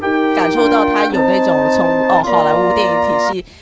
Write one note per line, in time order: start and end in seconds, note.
0.00 0.57 D#4
0.00 0.55 G4
0.00 1.12 A#4
0.00 1.12 G5
0.55 1.11 D4
0.55 1.11 F4
1.11 2.22 C4
1.11 2.22 D#4
1.11 2.24 C5
1.11 2.24 A5
2.22 3.33 A#3
2.22 3.33 F4
2.22 3.33 D5
2.22 3.33 A#5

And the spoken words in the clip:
感受到他有那种从哦好莱坞电影体系